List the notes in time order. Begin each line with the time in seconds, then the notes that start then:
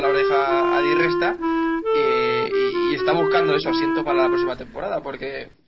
0.00 G4
0.46 F4
1.38 E4
1.82 A4
2.49 G4
2.71 F4
2.95 F#4
3.16 G4
3.63 E4
4.05 F4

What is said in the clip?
la oreja a Di Resta eh, y, y está buscando eso asiento para la próxima temporada porque